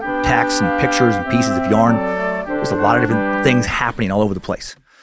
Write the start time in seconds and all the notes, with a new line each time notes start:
0.00 B3 D4 G4 G5
0.61 F5
1.23 C4 E5
1.85 F#3 A4 D5
2.15 A3
2.45 D3 D4 G4 C5
2.77 F#4
3.08 G3 G4 B4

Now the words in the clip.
tacks and pictures and pieces of yarn. There's a lot of different things happening all over the place.